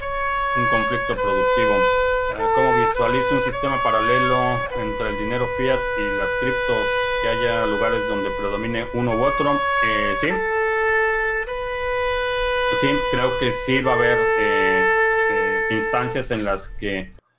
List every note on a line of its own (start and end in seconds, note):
0.00 1.16 C#5
1.16 2.34 B4
2.38 2.95 A4
2.95 3.51 B4
3.51 4.69 C#5
4.70 9.09 B4
9.09 10.27 C#5
10.28 11.46 A4
11.47 13.82 B4
13.83 16.19 A4